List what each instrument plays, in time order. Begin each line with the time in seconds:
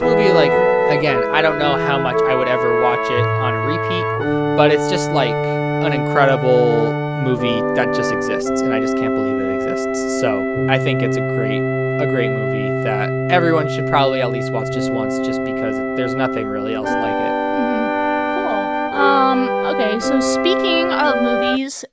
0.00 tuba E3, trombone B3, horn G#4, trumpet E5
0.50 tuba F#3, horn A4
1.03 tuba G#3, trombone E4, horn B4, trumpet B4
1.57 tuba E3, horn G#4
2.10 tuba A3, horn A4, trumpet C#5
3.15 tuba A2
4.18 tuba D3, trombone D4, trumpet F#5
7.37 tuba B3, horn G4, trumpet D5
8.41 trombone C4, tuba C4, trumpet E5
10.55 tuba C3
14.73 tuba C4
16.81 tuba B3, trombone D4, trumpet G5
18.93 tuba G3, trombone G4, horn B4
20.00 tuba C4, horn C5, trumpet E5
21.03 tuba B3, horn D5, trumpet G5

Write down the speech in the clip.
movie like again i don't know how much i would ever watch it on a repeat but it's just like an incredible movie that just exists and i just can't believe it exists. So i think it's a great a great movie that everyone should probably at least watch just once just because it, there's nothing really else like it. Mm-hmm. Cool. Um. Okay. So speaking of movies